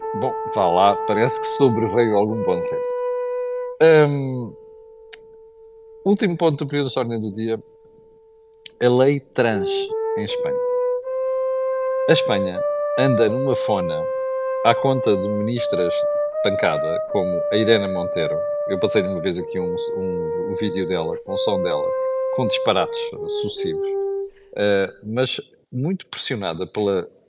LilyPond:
\new Staff \with { instrumentName = "horn" } { \time 4/4 \tempo 4 = 79 a'2. b'4~ | b'4 a'2.~ | a'1~ | a'8 g'8 a'8 b'4 c''4.~ |
c''8 d''4 c''2~ c''8~ | c''8 d''4 dis''4 d''4.~ | d''4. ais'2~ ais'8 | c''2 ais'8 gis'8 g'4 | }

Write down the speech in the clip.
Bom, vá lá, parece que sobreveio algum bom senso. Um, último ponto do período de ordem do dia, a lei trans em Espanha. A Espanha anda numa fona à conta de ministras pancada, como a Irena Monteiro, eu passei uma vez aqui um, um, um vídeo dela, com o som dela, com disparates sucessivos, uh, mas muito pressionada pela,